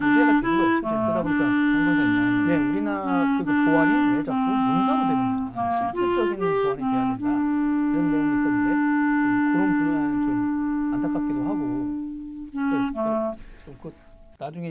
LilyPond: \new Staff \with { instrumentName = "clarinet" } { \time 4/4 \tempo 4 = 144 d'4 e'4 a4 d'4~ | d'2.~ d'16 cis'8.~ | cis'16 d'2 c'4.~ c'16~ | c'4~ c'16 ais4 f'4 g'8.~ |
g'16 c'4 d'2~ d'8.~ | d'1~ | d'1~ | d'2 cis'4 a4 | }